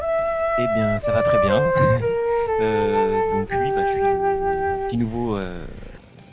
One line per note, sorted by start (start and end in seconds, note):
0.00 0.99 E5
1.02 1.48 D5
1.48 1.98 C5
2.00 2.46 A#4
2.46 3.46 A4
3.49 4.98 G4